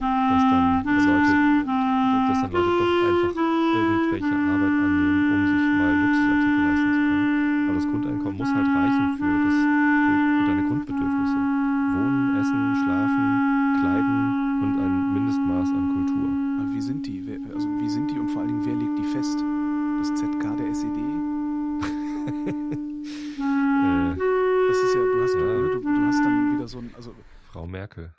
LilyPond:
\new Staff \with { instrumentName = "clarinet" } { \time 4/4 \tempo 4 = 72 c'4 d'4 c'4 f'4 | e'4 d'2.~ | d'2 cis'4 d'4~ | d'4 cis'2.~ |
cis'1~ | cis'4 d'2.~ | d'1 | cis'4 fis'2 d'4 | }